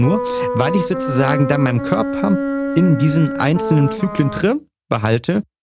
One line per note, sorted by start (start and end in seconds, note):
0.00 0.88 B3
0.90 1.74 C4
1.74 3.50 C#4
3.54 3.97 A3
3.97 4.41 G#3